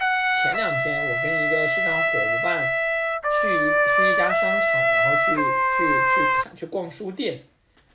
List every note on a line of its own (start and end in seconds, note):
0.00 0.54 F#5
0.54 3.22 E5
3.23 4.29 D5
4.29 5.36 E5
5.36 6.43 C5